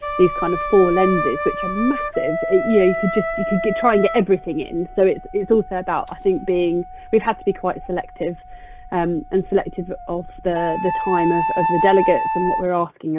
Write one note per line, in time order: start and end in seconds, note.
0.01 2.11 D5
2.13 4.20 E5
4.20 10.51 F#5
10.53 12.64 A5